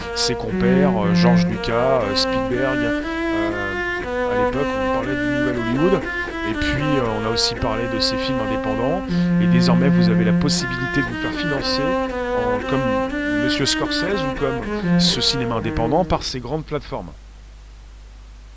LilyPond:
\new Staff \with { instrumentName = "cello" } { \time 4/4 \tempo 4 = 119 ais4 fis4 f4 ais4 | c'4 d'4 e'4 f'4 | b4 c'4 d'4 e'8 c'8 | f'8 e'8 d'8 c'8 ais4 c'4~ |
c'2 f2~ | f4 f'4 dis'8 d'8 c'4 | b4 c'4 d'4 dis'8 d'8 | c'8 ais8 gis8 f8 ais4 dis4 | }